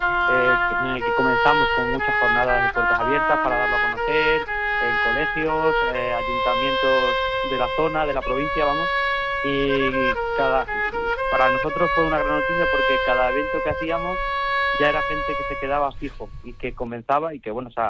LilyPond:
\new Staff \with { instrumentName = "oboe" } { \time 4/4 \tempo 4 = 121 f'2 ais'2 | gis'4 g'8 f'8 dis'4 gis'4 | ais'4 gis'2 ais'4 | c''1~ |
c''8 cis''2. c''16 cis''16 | c''8 ais'4 gis'8 ais'8 c''4 cis''8~ | cis''8 c''2.~ c''8 | cis''1 | }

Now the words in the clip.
eh, en el que comenzamos con muchas jornadas de puertas abiertas para darlo a conocer en colegios, eh, ayuntamientos de la zona, de la provincia, vamos. Y cada para nosotros fue una gran noticia porque cada evento que hacíamos ya era gente que se quedaba fijo y que comenzaba y que, bueno, se ha